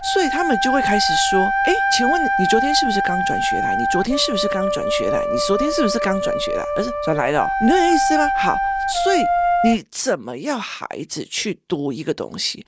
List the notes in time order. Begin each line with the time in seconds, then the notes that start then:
0.00 G5
4.08 D5
7.33 G5
8.93 F5